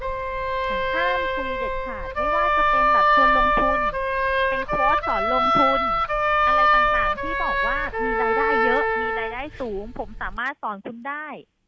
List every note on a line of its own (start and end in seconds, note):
0.00 2.15 C5
2.15 3.92 D5
3.92 4.65 C5
4.67 5.01 D5
5.01 6.08 E5
6.08 7.16 D5
7.16 7.88 C#5
7.92 9.37 A4